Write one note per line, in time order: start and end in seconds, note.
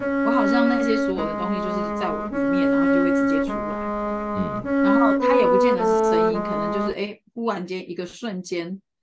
0.00 1.13 C#4
1.16 2.31 G#3
2.31 3.46 C#4
3.47 4.62 G#3
4.63 5.19 C#4
5.19 5.77 B3
5.77 6.32 A3
6.32 6.90 G#3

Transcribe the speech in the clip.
我好像那些所有的东西就是在我里面，然后就会直接出来。嗯，然后它也不见得是声音，可能就是哎，忽然间一个瞬间，